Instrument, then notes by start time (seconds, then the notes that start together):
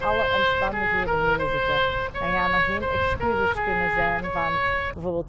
oboe
0.00 C5
0.72 G#4
1.06 A#4
1.38 C5
2.14 C#5
2.80 C5
3.19 A#4
3.55 G#4
4.22 C#5